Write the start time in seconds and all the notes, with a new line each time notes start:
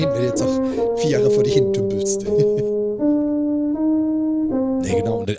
0.00 C#4
0.38 C4
0.76 A#3
1.11 G#3
1.49 G3
2.25 G#3
2.98 D4
3.73 D#4
4.51 C4
4.89 A#3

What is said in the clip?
hin, wenn du jetzt noch vier Jahre vor dich hin dümpelst. Nee, genau. Und